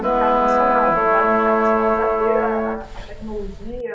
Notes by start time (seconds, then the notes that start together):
0.00 G#3 B3 E4 B4
0.94 A3 C#5